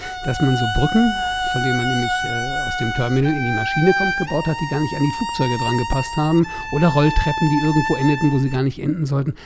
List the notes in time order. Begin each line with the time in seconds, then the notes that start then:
0.00 F#5
3.23 G5
4.26 A#5
6.43 A5